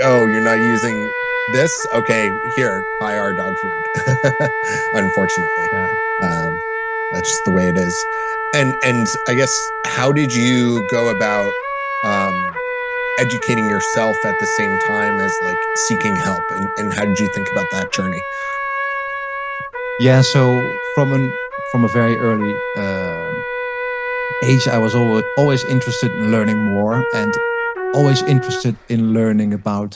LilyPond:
\new Staff \with { instrumentName = "trumpet" } { \time 4/4 \tempo 4 = 67 a'4 b'4 a'2~ | a'1~ | a'1 | b'4 cis''4 b'4 a'4~ |
a'2. b'4 | cis''2 b'2 | cis''4 b'2.~ | b'2 ais'4 fis'4 | }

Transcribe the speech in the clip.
oh, you're not using this. Okay, here, buy our dog food. Unfortunately, yeah. um, that's just the way it is. And and I guess how did you go about um, educating yourself at the same time as like seeking help? And and how did you think about that journey? Yeah, so from an from a very early uh, age, I was always always interested in learning more and always interested in learning about